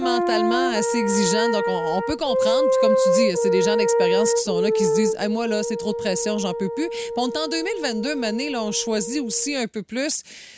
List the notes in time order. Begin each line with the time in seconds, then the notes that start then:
0.00 F4
0.73 A#4
2.25 C5
3.33 A#4
4.45 A4
5.18 A#4